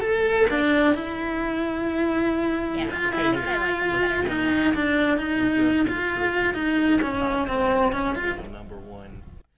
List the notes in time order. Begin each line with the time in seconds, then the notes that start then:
0.00 A4
0.49 D4
0.94 E4
2.91 F4
3.12 E4
3.34 F4
4.28 D#4
4.74 D4
5.17 D#4
5.88 F4
6.54 D#4
7.01 C#4
7.47 C4
7.92 C#4
8.15 F4